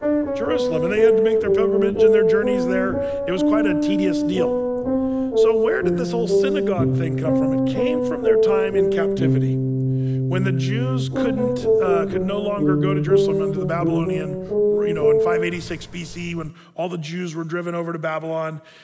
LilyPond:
\new Staff \with { instrumentName = "tuba" } { \time 4/4 \tempo 4 = 124 d'8 cis'8 b4 a4 g4 | a4 b4 cis'4 d'4~ | d'4 b4 c'4 a4 | f4 g4 c4 c'4 |
b4 a4 g4 c4~ | c2. c'8 b8 | a8 g8 fis4 d4 g4 | fis8 e8 fis4 gis4 a4 | }